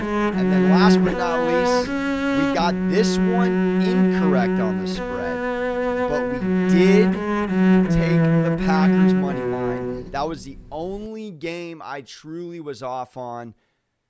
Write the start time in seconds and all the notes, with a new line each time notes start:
0.00 G#3
0.32 F#3
1.12 B3
1.86 C#4
2.57 F#3
4.96 B3
6.40 F#3
7.14 G#3
7.48 F#3
7.86 E3
8.57 F#3
9.28 B2